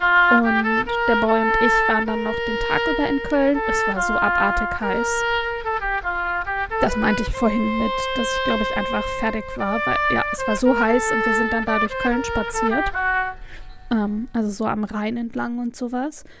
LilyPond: \new Staff \with { instrumentName = "oboe" } { \time 4/4 \tempo 4 = 144 f'4 g'8 a'8 ais'4 a'4~ | a'4 ais'2.~ | ais'8 a'4 f'2 ais'8~ | ais'4. a'8 g'8 f'4 g'8 |
a'8 b'4 c''2~ c''8~ | c''2. d''4~ | d''4 c''8 ais'8 a'2 | d''8 c''8 ais'4 a'8 g'8 fis'4 | }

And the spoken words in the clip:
Und der Boy und ich waren dann noch den Tag über in Köln. Es war so abartig heiß. Das meinte ich vorhin mit, dass ich, glaube ich, einfach fertig war, weil ja, es war so heiß und wir sind dann da durch Köln spaziert. Ähm, also so am Rhein entlang und sowas.